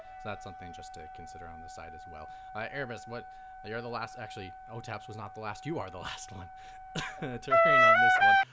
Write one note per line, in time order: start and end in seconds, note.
0.00 7.50 F#5
7.50 7.95 E5
7.95 8.18 F#5
8.20 8.43 G5